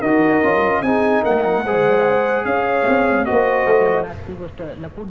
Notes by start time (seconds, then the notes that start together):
0.00 D#4 F#4 A#4 D#5
0.43 C#4 F4
0.81 C4 D#4 G#4 G#5
1.22 A#3 A#4 F#5
1.64 G#3 G#4 C5
2.45 C#4 C#5 F5
2.87 C4
3.24 A#3 F#4 C5 D#5
3.65 A3